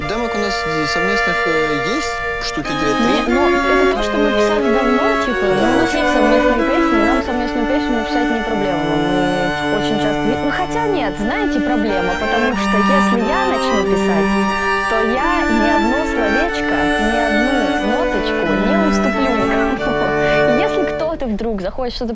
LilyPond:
<<
  \new Staff \with { instrumentName = "violin" } { \time 4/4 \tempo 4 = 91 f''1 | gis''4 f''4 dis''4 e''4 | fis''2 e''4 fis''4~ | fis''1~ |
fis''2 g''4 ais''4 | a''8 ais''16 b''16 ais''2 a''4~ | a''8 g''8 fis''2. | e''2 d''2 | }
  \new Staff \with { instrumentName = "oboe" } { \time 4/4 d''1 | dis''4 cis''4 c''4 cis''4~ | cis''4 b'4. a'4.~ | a'1~ |
a'2 ais'8 c''8 d''4 | dis''4 d''2. | a'2. b'4~ | b'4 a'8 g'8 fis'2 | }
  \new Staff \with { instrumentName = "viola" } { \time 4/4 ais'1 | dis'4 f'8 fis'8 gis'2 | fis'8 e'8 d'4 e'4 d'4~ | d'1~ |
d'2. g'4~ | g'2. e'4~ | e'4 d'2.~ | d'4 cis'4 a2 | }
  \new Staff \with { instrumentName = "cello" } { \time 4/4 ais1 | c'4 cis'4 gis4 cis'4 | ais4 b4 cis'4 d'4~ | d'4 d2.~ |
d4 d'4 ais8 a8 g4 | c'4 g4 g'4 d'4 | cis'4 d'4. cis'8 b8 a8 | g4 a4 d2 | }
>>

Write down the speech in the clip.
демок у нас совместных э, есть, штуки две-три. Ну, это то, что мы писали давно, типа, да, но у нас есть совместные песни, и нам совместную песню написать не проблема. Мы очень часто видим. Ну, хотя нет, знаете, проблема, потому что если я начну писать, то я ни одно словечко, ни одну ноточку не уступлю никому. Если кто-то вдруг захочет что-то